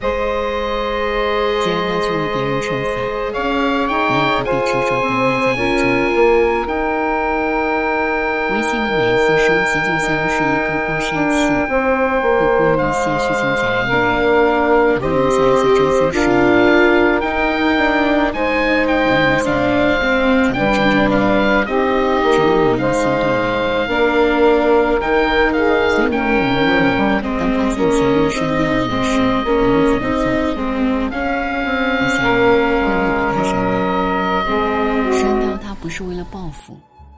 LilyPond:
<<
  \new Staff \with { instrumentName = "oboe" } { \time 4/4 \tempo 4 = 54 dis''2. f''8 g''8 | gis''2 g''2~ | g''2.~ g''8 f''8~ | f''4. dis''4 f''4 g''8~ |
g''8 gis''8 g''8 f''4 g''8 f''8 dis''8~ | dis''8 f''2 g''8 f''8 g''8~ | g''8 dis''2.~ dis''8 | f''2 dis''2 | }
  \new Staff \with { instrumentName = "saxophone" } { \time 4/4 c''2. cis''4 | c''4 ais'2.~ | ais'2~ ais'8 c''4.~ | c''8 ais'4 c''4 ais'4.~ |
ais'8 c''2 b'4 g'8~ | g'8 c''4 ais'4. gis'8 ais'8~ | ais'8 gis'2.~ gis'8~ | gis'4 ais'2 gis'8 fis'8 | }
  \new Staff \with { instrumentName = "viola" } { \time 4/4 gis'1~ | gis'4 f'4 dis'2~ | dis'1~ | dis'8 d'4 g'4 f'4 dis'8 |
d'8 dis'4 d'8 c'8 d'4 dis'8~ | dis'4. d'4 dis'4 cis'8~ | cis'8 c'8 cis'8 dis'8 c'8 cis'8 dis'8 c'8 | cis'2. c'4 | }
  \new Staff \with { instrumentName = "bassoon" } { \time 4/4 gis2. cis'8 dis'8 | f'8 c'8 cis'8 ais8 dis'2 | dis4 dis'4 d'8 c'8 ais8 gis8~ | gis8 ais4 c'4 d'4 dis'8~ |
dis'8 gis2 g4 c'8 | ais8 gis4 ais4 dis4. | f16 g16 gis8 ais8 c'8 gis8 ais8 c'8 gis8 | cis'8 c'8 ais8 gis8 fis4 gis4 | }
>>